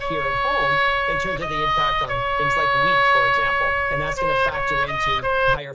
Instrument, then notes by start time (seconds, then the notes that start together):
oboe
0.00 C#5
1.40 D#5
2.08 C#5
4.16 C5
4.52 C#5
4.87 D#5
5.22 C5